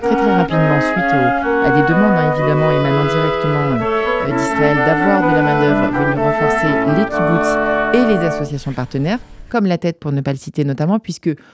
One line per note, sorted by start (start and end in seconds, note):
0.00 0.47 A#3
0.00 0.48 C#4
0.00 0.49 A#4
0.00 0.48 F#5
0.48 0.96 C4
0.48 0.94 D#4
0.48 1.41 G#4
0.48 0.96 D#5
0.94 1.88 C#4
0.94 1.43 C#4
0.94 1.43 F5
1.41 1.90 A#3
1.41 2.36 F#4
1.41 1.89 F#5
1.88 2.35 B3
1.88 2.81 B3
1.88 2.83 D#5
2.37 2.84 F#4
2.37 3.78 B4
2.81 3.75 E3
2.81 3.78 G#4
2.81 4.72 E5
3.78 4.02 A3
3.78 4.25 A4
3.78 4.27 C#5
4.04 4.27 B3
4.27 4.49 C#4
4.27 4.48 E4
4.27 5.21 A4
4.48 4.72 A3
4.48 4.71 C#4
4.71 6.36 D4
4.71 4.97 D4
4.71 5.65 F#5
4.99 5.19 C#4
5.19 5.42 B3
5.19 5.92 B4
5.42 5.65 A3
5.65 5.90 G3
5.65 5.89 E5
5.92 6.15 E3
5.92 6.15 G4
5.92 6.04 F#5
6.04 6.15 G5
6.15 6.62 A3
6.15 6.86 A4
6.15 7.08 E5
6.36 6.59 B3
6.59 7.10 A2
6.59 7.06 C#4
6.86 7.10 G4
7.08 8.52 D3
7.08 8.52 A3
7.08 8.52 F#4
7.08 8.50 D5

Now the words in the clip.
très très rapidement suite au- à des demandes, hein, évidemment, émanant directement euh, euh, d'Israël, d'avoir de la main-d'œuvre venue renforcer les kibbutz et les associations partenaires, comme la tête pour ne pas le citer notamment, puisque